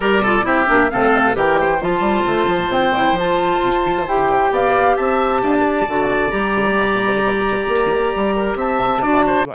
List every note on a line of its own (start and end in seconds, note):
0.00 0.44 G3
0.00 0.23 G4
0.00 0.22 A#4
0.00 0.45 D5
0.22 0.42 F4
0.22 0.45 A4
0.42 0.67 C4
0.42 0.65 E4
0.42 0.90 G4
0.42 0.90 E5
0.66 0.91 A#3
0.66 0.89 D4
0.90 1.35 A3
0.90 1.32 C4
0.90 1.37 A4
0.90 1.35 F5
1.32 1.80 E3
1.32 1.78 G4
1.32 1.59 A#4
1.32 1.82 G5
1.60 4.52 C5
1.80 1.99 F3
1.80 2.93 F4
1.80 2.72 A5
1.99 2.22 G3
2.26 2.47 A3
2.47 2.69 F3
2.69 3.12 C4
2.69 3.18 G5
2.94 3.17 E4
3.12 3.57 F3
3.18 4.07 F4
3.18 4.08 A5
3.60 4.05 F4
4.07 4.50 E4
4.07 5.87 G4
4.07 4.53 G5
4.50 4.96 B3
4.50 4.96 D5
4.50 4.96 F5
4.96 5.42 C4
4.96 5.41 E5
4.96 6.30 A5
5.42 5.87 D4
5.42 8.35 D5
5.88 6.31 D3
5.88 6.29 F#4
6.29 7.67 G3
6.29 9.00 G4
6.29 8.56 A#5
7.68 8.13 A#3
8.15 8.55 G3
8.35 8.57 A#4
8.55 9.00 C4
8.55 9.02 E5
8.55 9.45 A5
9.01 9.45 D4
9.01 9.45 F#4
9.01 9.24 D5
9.26 9.45 C5